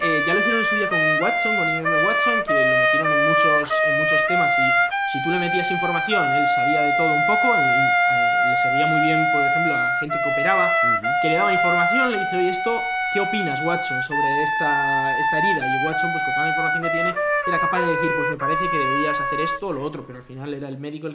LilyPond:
\new Staff \with { instrumentName = "trumpet" } { \time 4/4 \tempo 4 = 98 d''4. dis''8 f''4 d''4 | dis''4 d''4 dis''4 f''4 | g''2 f''2~ | f''1~ |
f''8 e''4. f''4.~ f''16 fis''16~ | fis''2. a''4~ | a''4. g''8 fis''4. e''8 | d''8 cis''8 b'4 cis''2 | }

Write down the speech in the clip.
Eh, ya lo hicieron en su día con Watson, con IBM Watson, que lo metieron en muchos, en muchos temas y si tú le metías información, él sabía de todo un poco, y, eh, le servía muy bien, por ejemplo, a gente que operaba, que le daba información, le dice, oye, esto, ¿qué opinas, Watson, sobre esta, esta herida? Y Watson, pues con toda la información que tiene, era capaz de decir, pues me parece que deberías hacer esto o lo otro, pero al final era el médico el